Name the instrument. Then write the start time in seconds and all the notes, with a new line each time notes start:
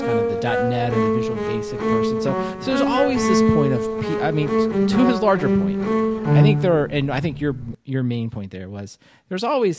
double bass
0.00 A#3
0.45 B3
0.90 A3
1.35 G#3
1.81 A3
2.26 F#3
2.71 C#4
2.92 B3
3.15 A3
4.02 G#3
4.48 A3
4.71 G3
4.95 F#3
5.39 G3
5.85 A3
6.25 D3